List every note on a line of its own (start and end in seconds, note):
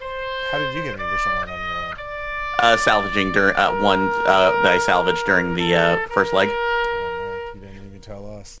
0.00 0.98 C5
0.98 1.46 D5
1.46 1.95 D#5
1.97 3.65 D5
3.65 5.58 A#4
5.58 6.07 A4
6.09 7.55 A#4